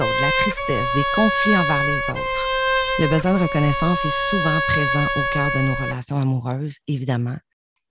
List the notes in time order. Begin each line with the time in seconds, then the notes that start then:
0.00 C5
0.56 C#5
2.14 C5
3.24 C#5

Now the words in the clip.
autres, de la tristesse, des conflits envers les autres. Le besoin de reconnaissance est souvent présent au cœur de nos relations amoureuses, évidemment.